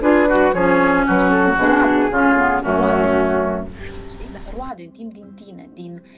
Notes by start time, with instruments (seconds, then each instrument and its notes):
0.00 bassoon D4, clarinet F4, oboe G#4, flute B4
0.28 oboe F#4, clarinet F#4
0.53 bassoon F3, clarinet C#4, oboe G#4, flute C#5
1.06 bassoon F#3, oboe F#4, flute B4
1.29 flute A4
1.55 bassoon B2, clarinet D4, flute G#4
2.11 bassoon C#3, clarinet C#4, oboe F4
2.36 clarinet B3
2.60 bassoon F#2, clarinet A3, oboe C#4, flute F#4